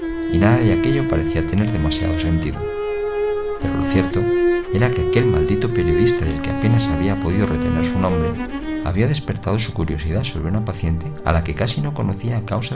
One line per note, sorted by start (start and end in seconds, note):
0.00 1.57 E4
1.57 2.50 D#4
2.54 3.60 G#4
3.60 4.10 C#4
4.10 4.63 F4
4.64 5.69 F#4
5.69 6.22 F4
6.23 7.29 C#4
7.29 8.08 B3
8.08 8.35 A#3
8.36 8.49 B3
8.50 8.61 C#4
8.61 8.87 D#4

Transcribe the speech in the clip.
y nada de aquello parecía tener demasiado sentido. Pero lo cierto era que aquel maldito periodista del que apenas había podido retener su nombre había despertado su curiosidad sobre una paciente a la que casi no conocía a causa